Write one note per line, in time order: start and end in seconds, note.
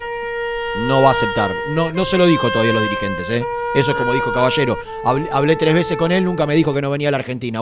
0.00 1.93 A#4
1.94 3.39 C5
3.40 4.85 A#4
4.85 6.77 A4